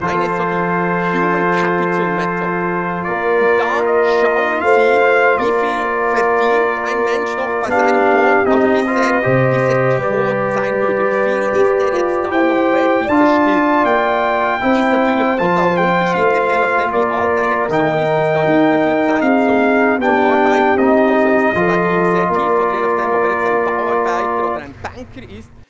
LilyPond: <<
  \new Staff \with { instrumentName = "trumpet" } { \time 4/4 \tempo 4 = 78 c''1 | d''4 dis''4 f''4 d''4~ | d''2 f''4 dis''4~ | dis''4 d''2. |
g''4 a''4 g''2 | a''8 g''8 f''4 d''4 g''4~ | g''4 f''4 g''4 dis''4~ | dis''4 d''2. | }
  \new Staff \with { instrumentName = "horn" } { \time 4/4 a'1 | ais'2 c''4 ais'4~ | ais'2 g'4. c''16 b'16 | c''4 b'2. |
c''4 d''2 c''4~ | c''2 ais'2~ | ais'4 gis'4 g'2 | a'4 ais'2. | }
  \new Staff \with { instrumentName = "trombone" } { \time 4/4 f'1~ | f'1~ | f'2 d'4 dis'8 f'8 | g'1~ |
g'4 f'2 e'4 | f'2. dis'4~ | dis'2 d'4 dis'4 | f'1 | }
  \new Staff \with { instrumentName = "tuba" } { \time 4/4 f1 | ais2 a4 ais4~ | ais2 b4 c'4 | c4 g2 g'8 f'8 |
e'4 d'4 ais4 c'4 | f4 a4 ais4 dis4 | dis'4 c'4 b4 c'4 | f4 ais2. | }
>>